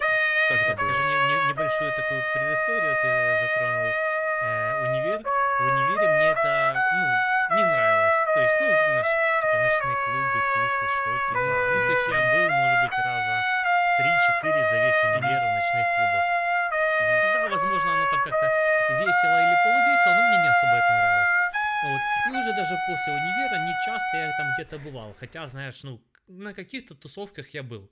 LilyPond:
\new Staff \with { instrumentName = "trumpet" } { \time 4/4 \tempo 4 = 78 dis''4 cis''4 dis''2~ | dis''2~ dis''8. cis''4 dis''16~ | dis''16 e''8 fis''4 e''4 dis''4 e''16~ | e''16 dis''8 cis''2 b'4 dis''16~ |
dis''16 f''8 fis''4 f''4 dis''4 f''16~ | f''4.~ f''16 dis''4 cis''4 dis''16~ | dis''8. f''2.~ f''16 | gis''4 fis''2. | }